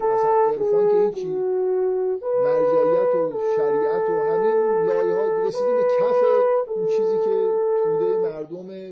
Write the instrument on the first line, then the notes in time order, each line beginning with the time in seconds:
horn
0.00 A4
0.56 G#4
1.12 F#4
2.21 B4
3.31 A4
5.53 B4
6.67 A4